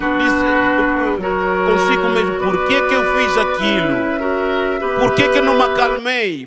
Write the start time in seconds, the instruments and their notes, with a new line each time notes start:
0.00 bassoon B3, clarinet D4, oboe F#4, flute B4
1.18 bassoon F#3, clarinet F#4, oboe A#4, flute C#5
2.37 bassoon B3, oboe B4, flute D5
3.59 bassoon C#4, clarinet E4, flute E5
4.19 clarinet F#4, oboe A#4
4.79 bassoon B3, clarinet G4, oboe B4